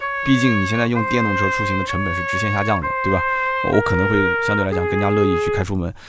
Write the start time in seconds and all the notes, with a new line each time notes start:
0.00 C#5
0.94 C5
1.87 C#5
2.82 C5
3.72 A#4
4.70 G#4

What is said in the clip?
毕竟你现在用电动车出行的成本是直线下降的，对吧？我可能会相对来讲更加乐意去开出门。